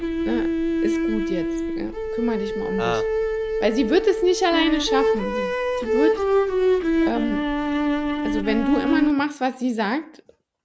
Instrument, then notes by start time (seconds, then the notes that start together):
viola
0.00 E4
1.93 A4
4.51 D4
4.86 A4
5.18 B4
5.84 A4
6.16 G4
6.48 F#4
6.82 E4
7.13 D4
8.43 C#4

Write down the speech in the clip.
ne, ist gut jetzt, ne, kümmere dich mal um dich. Ah, Weil sie wird es nicht alleine schaffen. Sie, sie wird, ähm, also wenn du immer nur machst, was sie sagt,